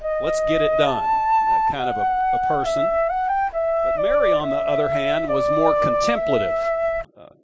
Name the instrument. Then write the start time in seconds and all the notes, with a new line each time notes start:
flute
0.00 D#5
0.85 A5
1.76 F#5
2.64 E5
3.08 F#5
3.28 G5
3.53 E5
3.97 D5
4.42 E5
5.28 D5
6.14 E5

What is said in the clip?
let's get it done, uh, kind of a, a, person. But Mary, on the other hand, was more contemplative uh,